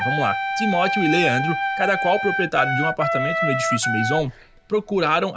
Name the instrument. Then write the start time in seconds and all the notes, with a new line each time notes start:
trumpet
0.00 G5
2.53 F#5
2.98 E5
3.81 F#5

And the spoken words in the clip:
vamos lá. Timóteo e Leandro, cada qual proprietário de um apartamento no edifício Maison, procuraram